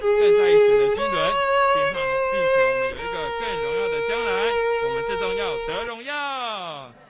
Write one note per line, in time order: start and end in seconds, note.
0.00 0.97 G#4
0.97 1.94 C#5
1.94 2.92 C5
2.97 5.87 A#4